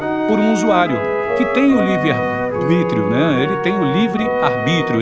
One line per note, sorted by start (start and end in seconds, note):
0.00 0.83 D#4
0.00 0.83 F#4
0.00 0.83 F#5
0.83 1.24 G#3
0.83 1.68 G#4
0.83 1.27 B4
0.83 1.67 E5
1.27 1.69 A#3
1.27 1.69 C#5
1.67 2.54 B3
1.67 2.50 F#4
1.67 2.50 D#5
1.67 2.11 D#5
2.13 3.34 B4
2.50 3.33 F3
2.50 3.33 G#4
2.50 4.16 C#5
3.33 4.17 F#3
3.33 4.99 F#4
3.33 4.17 A#4
4.16 5.00 B3
4.16 4.60 B4
4.16 4.99 D#5
4.61 5.00 A#4